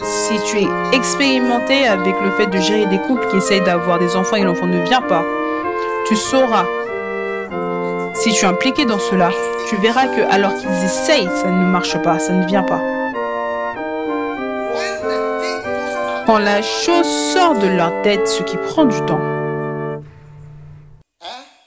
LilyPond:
<<
  \new Staff \with { instrumentName = "trumpet" } { \time 4/4 \tempo 4 = 96 c''4 d''4 dis''4 f''4 | g''4 f''8 dis''8 d''4 dis''4 | d''4 c''4 d''4 e''4 | f''2 d''2 |
g''4 gis''8 g''8 f''4 g''4 | a''4 ais''4 g''2 | fis''4 g''4 a''8 g''8 fis''4 | e''2 d''2 | }
  \new Staff \with { instrumentName = "horn" } { \time 4/4 gis'2 g'8 c''8 ais'4~ | ais'4 c''4 ais'4. a'8 | ais'4 a'4 ais'2 | a'4 c''4 ais'2 |
g'4 c''4. ais'4. | c''4 d''4 ais'4 dis''4~ | dis''4 d''4 a'2 | b'4 a'8 g'8 fis'2 | }
  \new Staff \with { instrumentName = "trombone" } { \time 4/4 dis'4 f'4 dis'4 f'4 | dis'8 d'8 c'4 f'4 dis'4 | f'2. g'4 | c'4 f'2. |
d'4 dis'4 f'4 dis'4~ | dis'4 f'4 dis'8 f'8 g'4 | c'4 g'8 f'8 e'4 d'4~ | d'4 cis'4 a2 | }
  \new Staff \with { instrumentName = "tuba" } { \time 4/4 gis4 f4 c'4 d'4 | dis'4 a4 ais4 c'4 | d'8 dis'8 f'4 ais4 g4 | f4 a4 ais2 |
b4 c'4 d'4 dis'4 | c'4 ais4 dis'8 d'8 c'8 ais8 | a4 b4 cis'4 d'4 | g4 a4 d2 | }
>>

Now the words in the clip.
Si tu es expérimenté avec le fait de gérer des couples qui essayent d'avoir des enfants et l'enfant ne vient pas, tu sauras. Si tu es impliqué dans cela, tu verras que alors qu'ils essayent, ça ne marche pas, ça ne vient pas. Quand la chose sort de leur tête, ce qui prend du temps,